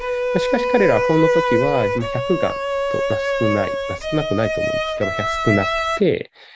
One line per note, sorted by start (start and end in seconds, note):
0.00 2.00 B4
2.00 4.00 C#5
4.01 5.00 D#5
5.00 6.00 E5